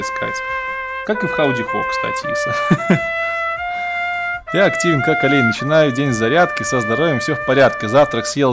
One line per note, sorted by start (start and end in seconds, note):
0.00 1.11 C5
1.13 1.67 B4
1.67 2.22 C5
2.22 2.77 D5
2.77 3.57 E5
3.57 4.40 F5
4.46 4.98 E5
4.98 5.54 F5
5.58 8.35 D5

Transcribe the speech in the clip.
искать. Как и в Хауди Хо, кстати, Иса. Я активен как олень. Начинаю день с зарядки, со здоровьем, все в порядке. Завтрак съел